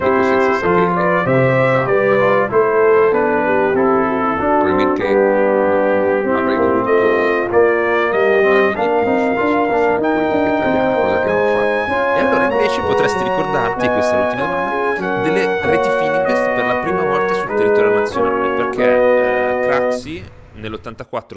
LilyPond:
<<
  \new Staff \with { instrumentName = "trumpet" } { \time 4/4 \tempo 4 = 96 c''4. d''8 e''4 d''4 | c''4 b'4 a'2 | g'2. dis''4 | d''4 dis''4 f''2 |
g''2 gis''2 | ais''2 gis''2 | fis''2 dis''4 cis''4 | b'4 cis''4 dis''2 | }
  \new Staff \with { instrumentName = "horn" } { \time 4/4 g'4 a'8 b'8 c''4 b'4 | a'4. g'4 fis'16 e'16 fis'4 | d'2 e'4 f'4~ | f'4 g'4 ais'2~ |
ais'4 c''2 cis''4~ | cis''8 b'8 cis''8 ais'8 dis''4 cis''8 gis'8 | ais'4 cis''4. b'8 ais'4 | gis'4 fis'2. | }
  \new Staff \with { instrumentName = "trombone" } { \time 4/4 e'4 f'4 g'4. f'8 | e'4 d'4 e'4 d'8 c'8 | b2 c'2 | ais4. c'8 d'8 dis'8 f'8 d'8 |
dis'2. f'4 | fis'2. f'4 | cis'4 fis'2. | dis'4 cis'4 b2 | }
  \new Staff \with { instrumentName = "tuba" } { \time 4/4 c'4 f4 c4 g4 | a4 b4 c'4 d'4 | g2 c'8 ais8 a4 | ais4 g4 ais8 c'8 d'8 ais8 |
dis'8 d'8 c'8 ais8 gis4 cis'8 c'8 | ais8 gis8 fis4 b4 cis'4 | fis4 ais4 b4 fis4 | gis4 ais4 b2 | }
>>